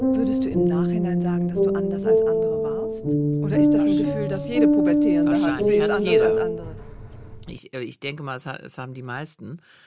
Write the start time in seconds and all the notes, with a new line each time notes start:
0.00 C4
0.54 F3
1.55 G3
2.04 A3
3.04 D3
3.53 D4
4.03 C#4
4.54 D4
5.59 G#3
6.08 A3